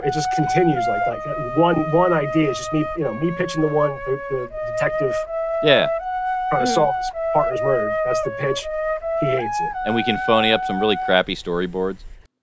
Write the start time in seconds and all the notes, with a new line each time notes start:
0.00 F#5
0.74 F5
1.11 D#5
2.99 C#5
4.50 D#5
5.25 E5
5.99 F#5
7.13 E5
7.50 D#5
8.23 C#5
8.61 D#5
9.01 E5
9.38 G#5
9.73 F#5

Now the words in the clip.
it just continues like that. Like, One one idea is just me, you know, me pitching the one the, the detective Yeah, trying to Mhm. solve his partner's murder. That's the pitch. He hates it. and we can phony up some really crappy storyboards.